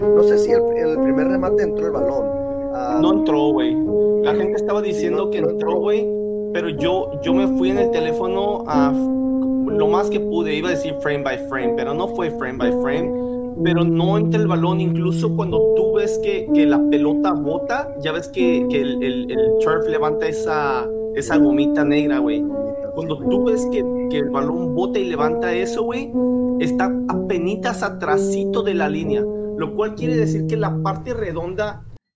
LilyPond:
\new Staff \with { instrumentName = "tuba" } { \time 4/4 \tempo 4 = 62 gis8 ais8 c'8 gis8 cis'4 dis'4 | gis2. cis'8 c'8 | ais4 c'4 gis4 cis'4 | ais4 b4 e2 |
a4 d'4 cis'4 b4 | a2 d'4~ d'16 cis'8. | b2 ais4 b4 | fis4 g4 gis4 dis4 | }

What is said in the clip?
No sé si en el primer remate entró el balón. no entró, güey. La gente estaba diciendo que entró, güey, pero yo, yo me fui en el teléfono a lo más que pude, iba a decir frame by frame, pero no fue frame by frame. Pero no entra el balón, incluso cuando tú ves que, que la pelota bota, ya ves que, que el, el, el turf levanta esa, esa gomita negra, güey. Cuando tú ves que, que, el balón bota y levanta eso, güey, está apenas atrasito de la línea, lo cual quiere decir que la parte redonda,